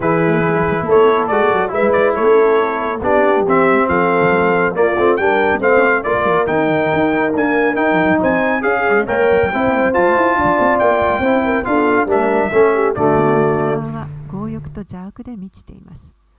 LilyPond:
<<
  \new Staff \with { instrumentName = "trumpet" } { \time 4/4 \tempo 4 = 139 b'2 cis''4 d''4 | e''8 d''8 cis''2 d''4 | e''4 f''2 d''4 | g''4 f''4 d''4 g''4~ |
g''4 gis''4 g''4 gis''4 | f''4 g''2 a''4~ | a''4 g''2 f''4 | e''2 d''2 | }
  \new Staff \with { instrumentName = "horn" } { \time 4/4 gis'2 a'2 | b'4 a'2 g'4~ | g'4 a'2 f'4 | ais'4 c''4 ais'2~ |
ais'2. c''4 | gis'4 cis''4 c''2 | d''2 c''8 ais'8 a'4 | ais'4 a'8 g'8 fis'2 | }
  \new Staff \with { instrumentName = "trombone" } { \time 4/4 e'2. fis'4 | e'2. d'4 | c'2. ais8 c'8 | d'4 c'4 f'4 dis'4~ |
dis'4 ais4 dis'2 | gis'4 ais'4 e'4 f'4~ | f'2 e'4 f'4 | d'4 cis'4 a2 | }
  \new Staff \with { instrumentName = "tuba" } { \time 4/4 e2 a4 gis8 fis8 | gis4 a2 b4 | c'4 f2 ais8 a8 | g4 a4 ais4 dis4 |
dis'4 d'4 dis'4 c'4 | cis'4 ais4 c'4 f'8 e'8 | d'8 c'8 ais4 c'4 d'4 | g4 a4 d2 | }
>>